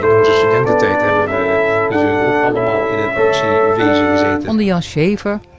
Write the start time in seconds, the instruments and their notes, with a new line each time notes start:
0.00 tuba A3, trombone E4, horn A4, trumpet C5
0.65 tuba B3, trombone D4, trumpet D5
0.99 horn G#4
1.27 tuba C#4, trombone E4, horn A4, trumpet E5
1.90 tuba D4, trombone D4, trumpet F#5
2.52 tuba C#4, trombone E4, trumpet E5
3.12 tuba A3, trombone A4, horn C#5
3.78 tuba D4, horn D5, trumpet F#5